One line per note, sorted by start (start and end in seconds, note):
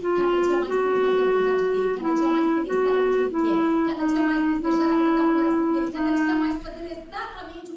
0.00 0.66 F4
0.66 1.98 F#4
2.00 2.66 E4
2.66 3.30 F#4
3.30 3.94 E4
3.94 4.60 D#4
4.60 5.92 E4
5.92 6.58 D#4